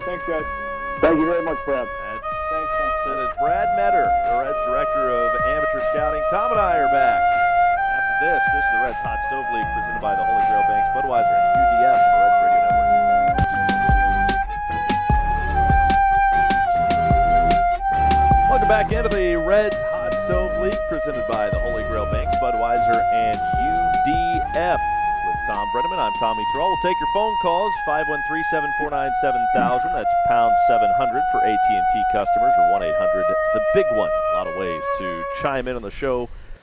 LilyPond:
\new Staff \with { instrumentName = "flute" } { \time 4/4 \tempo 4 = 54 cis''2 dis''4 f''4 | dis''2 f''4 g''4 | gis''4 g''4 f''2 | g''4 gis''4 g''4 f''4 |
g''4 dis''2. | f''4 fis''4 gis''4 ais''4~ | ais''4 gis''4 fis''4 f''4 | fis''4 f''8 dis''4. cis''4 | }